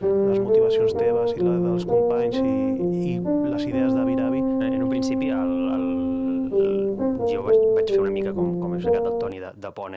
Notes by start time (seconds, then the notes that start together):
0.01 G3
0.46 A3
0.95 A#3
1.38 F3
1.88 A#3
2.32 C4
2.78 F3
3.25 D4
3.71 C4
6.50 G3
6.98 C4
7.19 A#3
7.46 A3
7.88 G3
8.35 F3
8.84 A#3